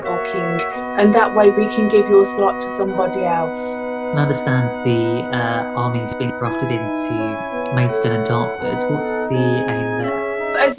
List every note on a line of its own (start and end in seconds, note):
0.00 0.74 A#3
0.00 2.89 F#4
0.00 0.71 C#5
0.00 0.72 E5
0.72 6.45 B3
0.72 7.15 B4
0.72 2.86 D#5
2.87 6.44 D#4
2.87 6.44 F#5
6.44 8.58 E4
6.44 6.81 E4
6.44 7.87 G#5
6.81 7.15 D#4
7.15 7.51 C#4
7.15 8.60 C#5
7.51 7.87 B3
7.88 8.59 A3
7.88 9.31 F#5
8.60 9.31 B3
8.60 10.03 D#4
8.60 8.96 B4
8.96 9.29 A4
9.29 10.03 C4
9.29 10.72 G#4
9.29 10.03 G#5
10.03 10.73 C#4
10.03 10.38 C#4
10.03 10.73 E5
10.38 10.73 D#4